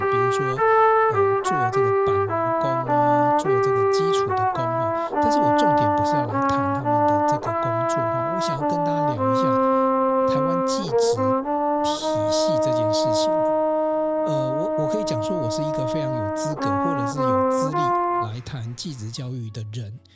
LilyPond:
\new Staff \with { instrumentName = "trombone" } { \time 4/4 \tempo 4 = 105 g'4 a'4 g'8 fis'8 g'4 | e'4 d'4 g'4. fis'8 | e'4 d'2 cis'4 | d'4 e'2 d'4 |
c'2. ais8 c'8 | d'4 dis'2.~ | dis'1~ | dis'4 cis'4 c'4 f'4 | }